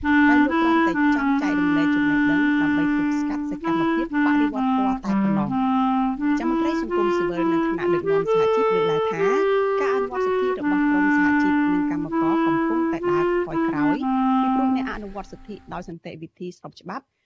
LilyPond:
\new Staff \with { instrumentName = "clarinet" } { \time 4/4 \tempo 4 = 129 d'4 e'4 d'8 cis'8 d'4~ | d'2.~ d'8. e'16~ | e'8. d'4 c'4 g4 c'16~ | c'4~ c'16 d'8 e'4 f'4 e'16~ |
e'8. f'8 g'8 a'2 g'16~ | g'4.~ g'16 fis'4 d'4~ d'16~ | d'2 e'2 | f'4 e'8 d'8 c'2 | }